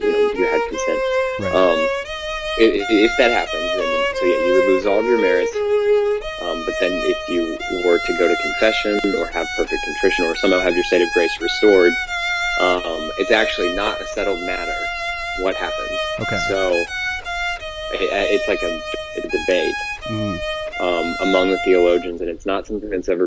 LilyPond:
\new Staff \with { instrumentName = "violin" } { \time 4/4 \tempo 4 = 87 gis'8 ais'8 c''4 cis''4 dis''4 | f''4 dis''8 cis''8 c''4 ais'4 | gis'4 dis''2 f''4~ | f''4. fis''8 gis''4 fis''8 gis''8~ |
gis''8 fis''4 f''4 dis''4.~ | dis''8 f''2 dis''4 f''8 | fis''16 gis''16 fis''8 f''8 dis''2~ dis''8 | gis''4 dis''4 f''2 | }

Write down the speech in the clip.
you know, you had consent. Right. Um, if, if that happens, then so yeah, you would lose all of your merits. Um, but then if you were to go to confession or have perfect contrition or somehow have your state of grace restored, um, it's actually not a settled matter what happens. Okay. So it's like a, a debate mm. um, among the theologians, and it's not something that's ever